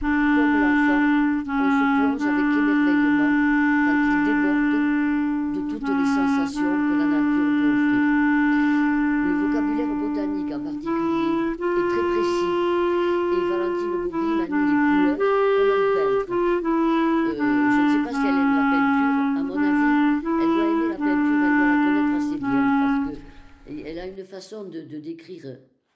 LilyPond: \new Staff \with { instrumentName = "clarinet" } { \time 4/4 \tempo 4 = 83 d'2 cis'4 d'4~ | d'1 | cis'4 d'2.~ | d'2. e'4 |
f'2.~ f'8 e'8 | d'4 g'4. f'8 e'4 | d'4 cis'2 d'4 | e'4 d'2 cis'4 | }